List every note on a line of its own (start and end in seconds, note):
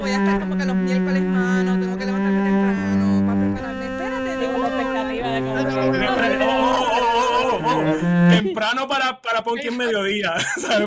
0.00 0.40 G3
0.40 1.97 F#3
1.97 2.77 G3
2.77 3.57 G2
3.59 5.19 C4
5.20 6.00 C3
6.02 6.79 C4
6.79 7.59 A#3
7.59 7.99 D#3
8.00 8.40 F3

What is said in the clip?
voy a estar como que los miércoles, mano, tengo que levantarme temprano para prepararme. Espérate, Sí, no. con la no, expectativa de cómo No, no, Oh, oh, oh, oh, oh, oh. Temprano para, para Ponky en mediodía, ¿sabes?